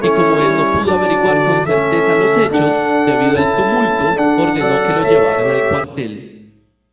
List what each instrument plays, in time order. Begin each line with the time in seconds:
0.00 tuba A3, trombone C#4, horn E4, trumpet C#5
0.40 tuba G3
0.85 tuba F#3, trombone D4, horn F#4, trumpet D5
1.26 tuba D3
1.65 tuba A3, trombone C#4, horn A4, trumpet E5
2.50 tuba D4, trombone D4, trumpet F#5
3.34 tuba C#4, trombone E4, trumpet A5
4.15 trombone D4, tuba D4, trumpet F#5
4.59 tuba F#3, trombone A4, horn D5
4.98 tuba A3, horn C#5, trumpet E5
5.43 trombone G4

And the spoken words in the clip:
y como él no pudo averiguar con certeza los hechos, debido al tumulto, ordenó que lo llevaran al cuartel.